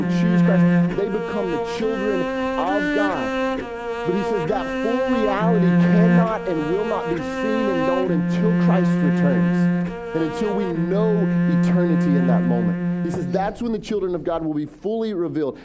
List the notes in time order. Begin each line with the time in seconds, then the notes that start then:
0.00 F3
0.93 A#3
1.80 C4
2.67 D4
3.13 C4
3.60 A#3
4.48 C4
5.39 F3
6.27 A#3
7.17 C4
8.06 F3
9.87 A#3
10.74 F3